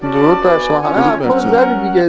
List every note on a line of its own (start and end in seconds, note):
0.00 0.41 C#4
0.00 0.82 F#4
0.00 0.81 D5
0.00 0.42 A5
0.42 0.81 B3
0.42 1.21 G#5
0.81 1.22 C#4
0.81 1.22 F4
0.81 1.21 C#5
1.21 2.02 F#3
1.21 2.02 C#4
1.21 2.02 A#4
1.21 2.02 F#5